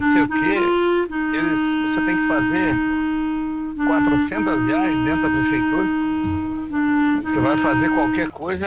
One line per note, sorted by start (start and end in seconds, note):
0.00 0.27 D4
0.28 0.54 D#4
0.54 1.07 F4
1.09 3.75 D#4
3.75 4.29 D4
4.30 6.69 D#4
6.69 7.22 D4
7.22 8.29 D#4